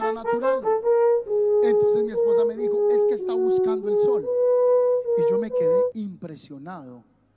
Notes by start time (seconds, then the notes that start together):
0.00 A4
0.24 A#4
0.41 C5
0.63 A4
0.83 A#4
1.26 G#4
2.13 A#4
2.56 G#4
3.18 F#4
3.82 G#4
4.23 B4
5.04 A#4
5.49 B4